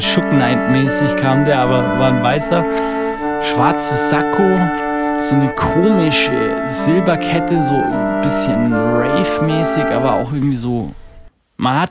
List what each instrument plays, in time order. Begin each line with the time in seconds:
0.00 bassoon G3, clarinet C#4, oboe A4, flute E5
0.81 bassoon F#3, clarinet D4, flute D5
1.22 flute E5
1.59 bassoon G3, oboe B4
2.37 bassoon A3, clarinet C#4, oboe A4
3.17 bassoon D3, clarinet D4, flute F#5
4.76 bassoon D4
5.54 bassoon A3, clarinet C#4, flute E5
6.75 bassoon G3
7.12 bassoon F3, clarinet D4, flute F5
7.52 flute G5
7.90 bassoon G3, oboe A#4, flute E5
8.68 bassoon A3, oboe F4, flute D5
9.47 clarinet C#4, oboe G4, flute E5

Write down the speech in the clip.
Shook Knight-mäßig kam der, aber war ein weißer. Schwarzes Sakko, so eine komische Silberkette, so ein bisschen Rave-mäßig, aber auch irgendwie so, man